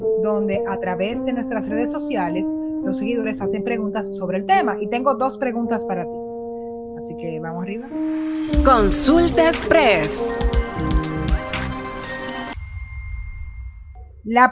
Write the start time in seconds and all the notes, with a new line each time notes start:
0.00 A3
0.54 A#3
1.12 C4
1.69 D4
2.26 D#4
2.82 C4
3.40 G3
4.51 G#3
5.64 A#3
7.90 D#4
8.48 D4
9.03 C4
9.31 A#3
9.62 G#3
10.16 A#3
10.75 D#3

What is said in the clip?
donde a través de nuestras redes sociales los seguidores hacen preguntas sobre el tema. Y tengo dos preguntas para ti. Así que vamos arriba. Consulta Express. La